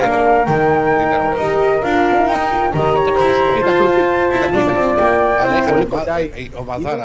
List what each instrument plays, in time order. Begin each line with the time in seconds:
0.00 double bass A#3, horn D4, flute A#4 F5
0.45 double bass D#3, horn D#4, flute G5
1.36 double bass D#4, horn G4, flute D#5
1.82 double bass D4, horn F4, flute F5
2.27 double bass D#4, horn D#4, flute G5
2.51 horn F4
2.72 double bass D#3, horn G4, flute D#5 A#5
2.95 flute C#5
3.15 double bass E4, flute C5
3.60 horn F4, double bass F4, flute A5
4.30 double bass E4
4.54 double bass D4, flute D5
4.75 double bass C4
4.98 double bass A#3, flute G5
5.39 double bass C4, horn E4, flute C5
5.66 flute A#4